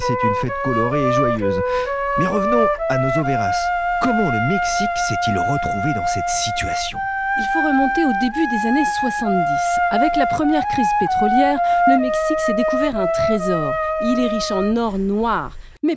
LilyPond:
\new Staff \with { instrumentName = "flute" } { \time 4/4 \tempo 4 = 130 b'4 cis''4 d''4 b'4 | cis''4 d''4 e''4 f''4~ | f''1~ | f''2. g''4~ |
g''2 gis''2 | f''2~ f''8 fis''8 gis''4 | fis''4 f''4 dis''2 | e''4 dis''2. | }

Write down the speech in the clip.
c'est une fête colorée et joyeuse. Mais revenons à nos Overas. Comment le Mexique s'est-il retrouvé dans cette situation? Il faut remonter au début des années 70. Avec la première crise pétrolière, le Mexique s'est découvert un trésor. Il est riche en or noir, mais